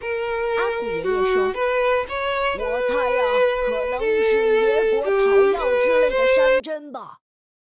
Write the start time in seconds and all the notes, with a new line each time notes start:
0.01 A#4
1.03 F#4
1.54 B4
2.08 C#5
2.58 B4
3.99 A4
5.04 G4
5.59 B4
6.10 C5